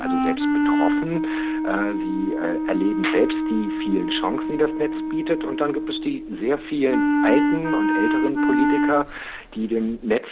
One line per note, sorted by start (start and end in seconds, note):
0.00 0.35 C4
0.35 1.06 D4
1.06 6.84 D#4
6.88 7.60 D4
7.60 8.32 D#4
8.32 9.04 D4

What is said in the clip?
also selbst betroffen. Äh, sie äh, erleben selbst die vielen Chancen, die das Netz bietet. Und dann gibt es die sehr vielen alten und älteren Politiker, die dem Netz